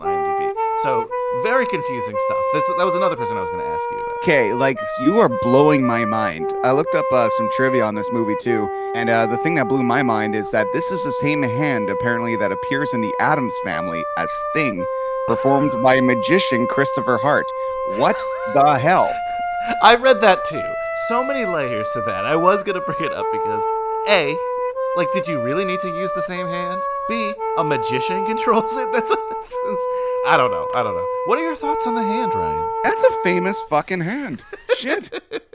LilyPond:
\new Staff \with { instrumentName = "saxophone" } { \time 4/4 \tempo 4 = 57 g'8 a'8 b'4 c''4 ais'4~ | ais'8 dis''8 c''8 d''8 g'8 c''4 b'8 | g'2 b'2~ | b'4 d''4 c''2~ |
c''2 f''4 d''8 e''8~ | e''8 d''4 cis''8 a'4 b'8 c''8 | d''4 cis''4 a'2 | b'2 a'2 | }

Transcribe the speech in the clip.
IMDb. So very confusing stuff. This that was another person I was going to ask you about. Okay, like you are blowing my mind. I looked up uh, some trivia on this movie too, and uh, the thing that blew my mind is that this is the same hand apparently that appears in the Addams family as Thing, performed by magician Christopher Hart. What the hell? I read that too. So many layers to that. I was gonna bring it up because a, like, did you really need to use the same hand? B, a magician controls it. That's, that's I don't know. I don't know. What are your thoughts on the hand, Ryan? That's a famous fucking hand. Shit.